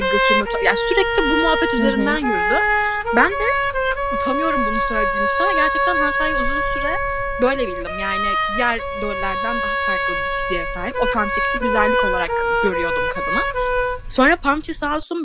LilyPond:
\new Staff \with { instrumentName = "oboe" } { \time 4/4 \tempo 4 = 137 c''4 ais'2.~ | ais'4 gis'2 ais'8 cis''8~ | cis''8 c''8 cis''2.~ | cis''1~ |
cis''2 dis''2 | cis''1~ | cis''4 b'8 cis''4 b'4. | ais'4 b'4 cis''4 b'4 | }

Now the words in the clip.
götü mötü. Yani sürekli bu muhabbet üzerinden yürüdü. Ben de utanıyorum bunu söylediğim için ama gerçekten Hasa'yı uzun süre böyle bildim. Yani diğer idollerden daha farklı bir fiziğe sahip. Otantik bir güzellik olarak görüyordum kadını. Sonra Pamchi sağ olsun